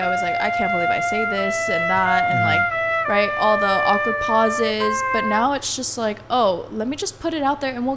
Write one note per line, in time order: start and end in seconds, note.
0.00 1.36 F5
1.36 2.04 E5
2.05 2.71 F5
2.71 3.04 E5
3.04 4.75 D5
4.79 5.47 C5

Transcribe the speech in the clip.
I was like, I can't believe I say this and that and mm-hmm. like right, all the awkward pauses. But now it's just like, oh, let me just put it out there and we'll